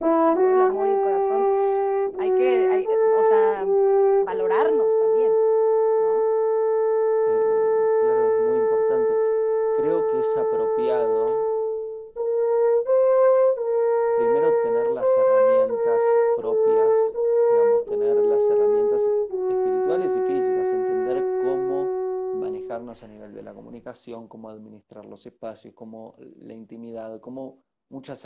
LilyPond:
\new Staff \with { instrumentName = "horn" } { \time 4/4 \tempo 4 = 84 e'8 fis'8 g'2 fis'4 | a'4 g'4 a'2~ | a'1~ | a'1~ |
a'4 ais'4 c''4 ais'4~ | ais'4 c''4 ais'4 a'4 | ais'4 gis'2 fis'4~ | fis'1 | }